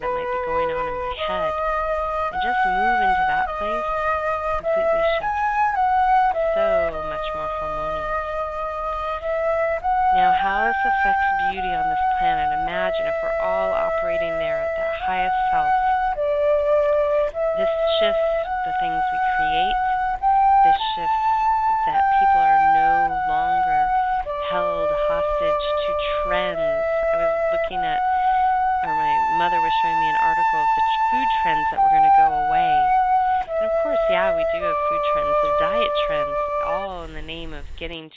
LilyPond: \new Staff \with { instrumentName = "flute" } { \time 4/4 \tempo 4 = 52 b'4 dis''4 fis''4 dis''4 | e''8 gis''8 fis''8 e''8 dis''2 | e''8 fis''8 g''4 fis''4 e''4~ | e''4 fis''4 d''4 e''4 |
fis''4. g''8 a''4 g''4 | fis''4 d''2 e''4 | fis''4 a''2~ a''8 g''8 | fis''4 e''4 d''2 | }